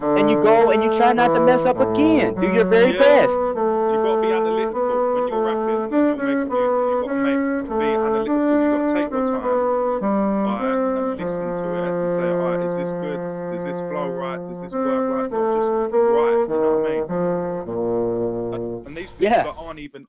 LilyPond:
\new Staff \with { instrumentName = "bassoon" } { \time 4/4 \tempo 4 = 102 d4 a4 e4 a,4 | fis4 b4 a2 | b4 a4 d'8 cis'8 b4 | cis'4 a4 d'4. c'8 |
b4 g4 c'4 f4~ | f1~ | f4 c'4 a4 ais4 | dis4 f4 ais,2 | }